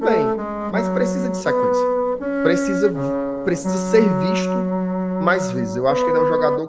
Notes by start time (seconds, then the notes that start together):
0.00 A3
0.36 G#3
0.72 F#3
1.43 B3
2.20 C#4
2.93 C#3
3.63 F#3
5.86 B3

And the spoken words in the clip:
bem. Mas precisa de sequência. Precisa, precisa ser visto mais vezes. Eu acho que ele é um jogador